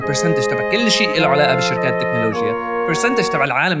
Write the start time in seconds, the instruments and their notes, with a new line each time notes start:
0.00 tuba G#3, trombone G#4, horn C5, trumpet D#5
1.16 tuba F3, trombone A4, trumpet F5
1.75 trumpet D#5
2.31 tuba A#3, trombone F4, horn A#4, trumpet C#5
2.89 trombone F#4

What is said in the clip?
percentage تبع كل شيء له علاقة بشركات التكنولوجيا ال percentage تبع العالم